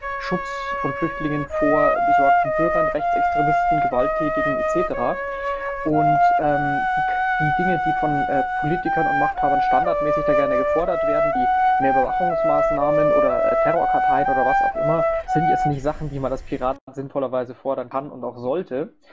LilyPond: \new Staff \with { instrumentName = "flute" } { \time 4/4 \tempo 4 = 122 cis''2. dis''4 | f''4 dis''4 f''2 | dis''2 cis''2 | f''4 fis''2.~ |
fis''2 g''4 fis''4 | d''2 e''4 fis''4 | g''8 fis''8 e''4 d''4 e''4 | fis''4 g''4 e''4 fis''4 | }